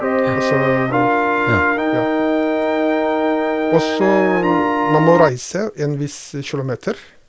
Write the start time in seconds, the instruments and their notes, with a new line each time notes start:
0.00 tuba C4, trombone G4, horn C5, trumpet D#5
0.89 tuba D4, trombone F4, horn A#4, trumpet F5
1.76 trombone D#4, tuba D#4, trumpet G5
3.99 trumpet G#5
4.41 tuba D4, trombone F4, trumpet A#5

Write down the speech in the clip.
Altså, Ja. og så Man må reise en viss kilometer